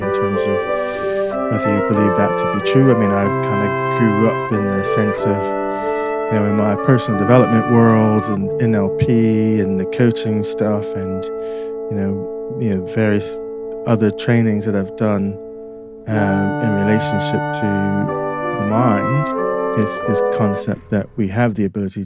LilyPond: <<
  \new Staff \with { instrumentName = "trumpet" } { \time 4/4 \tempo 4 = 93 d''2 e''4 d''4~ | d''4 c''2 d''4 | e''2~ e''8 d''4.~ | d''4 e''2.~ |
e''1~ | e''1~ | e''4 fis''2. | d''4 e''4 d''2 | }
  \new Staff \with { instrumentName = "horn" } { \time 4/4 b'8 c''8 d''4. c''4. | b'4 g'2 b'4~ | b'4 a'2.~ | a'1~ |
a'1~ | a'1~ | a'1 | g'8 f'8 e'4 a'4 b'4 | }
  \new Staff \with { instrumentName = "trombone" } { \time 4/4 g'2~ g'8 a'16 ais'16 a'4 | g'8 f'8 e'2 g'4 | d'2 cis'4 fis'4~ | fis'4 cis'2.~ |
cis'1~ | cis'1~ | cis'4 d'2.~ | d'4 c'2 b4 | }
  \new Staff \with { instrumentName = "tuba" } { \time 4/4 g8 a8 b8 g8 c'4 f4 | g4 c2 b8 a8 | g4 a2 d4~ | d4 a2.~ |
a1~ | a1~ | a4 d2. | b4 c'4 fis4 gis4 | }
>>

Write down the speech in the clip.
in terms of whether you believe that to be true. I mean, I kind of grew up in the sense of, you know, in my personal development world and NLP and the coaching stuff, and you know, you know, various other trainings that I've done um, in relationship to the mind it's this concept that we have the ability